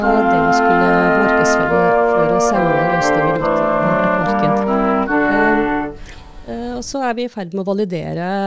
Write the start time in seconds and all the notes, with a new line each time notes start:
0.00 A3 C4 F4 F5
0.84 D#5
1.68 A#3 D5
2.53 E3 G4 C5
2.99 D3
3.38 E3 A3 D4
3.81 F#3
4.20 G3 A#3 A#4
4.65 C4 E4
5.06 D3 D4 F#4 A4